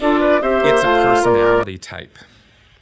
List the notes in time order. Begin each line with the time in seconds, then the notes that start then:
0.00 D4 F4 A4 D5
0.20 B4
0.41 C4 G4 C5 E5
0.62 A#3
0.82 A3 F4 F5
1.22 A#3 A#4 D5